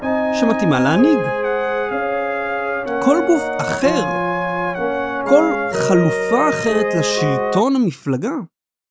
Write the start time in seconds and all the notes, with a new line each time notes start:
0.00 C4 D#4 D#5 G#5
0.93 G#3 G#4 C5
1.44 F#5
1.90 C#4 C#5 F5
2.85 A#3 C#4 F#5
3.36 D#4
3.81 F3 F4 G#5
4.74 A#3 C#4 F#5
5.23 G#3 F5
5.71 F#3 A#4 D#5
6.66 G#3 G#4 C5
7.15 F#4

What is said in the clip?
שמתאימה להנהיג. כל גוף אחר, כל חלופה אחרת לשלטון המפלגה,